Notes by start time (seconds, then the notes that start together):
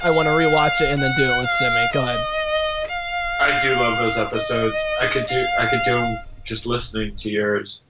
0.00 F5
0.97 F#5
1.43 F5
1.91 D#5
2.88 F5
4.34 D#5
5.28 F5